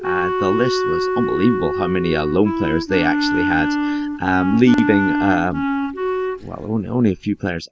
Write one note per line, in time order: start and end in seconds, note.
0.00 2.41 F#4
2.41 2.85 E4
2.86 4.19 D4
4.20 4.63 C#4
4.63 5.48 D4
5.48 5.93 C#4
5.93 6.37 F#4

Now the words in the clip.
Uh, the list was unbelievable. How many uh, loan players they actually had um, leaving um, well, only, only a few players